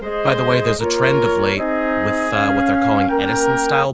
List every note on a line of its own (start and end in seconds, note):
0.00 0.77 G#3
0.00 0.79 G#4
0.00 0.78 C5
0.00 0.79 D#5
0.78 1.55 A#3
0.78 1.54 F4
0.78 1.55 A#4
0.78 1.57 C#5
1.54 2.31 C4
1.54 2.31 D#4
1.54 3.08 G#4
1.54 2.32 D#5
2.31 3.08 C#4
2.31 3.86 C#4
2.31 3.08 F5
3.08 3.86 A#3
3.08 3.85 A#4
3.08 3.85 G5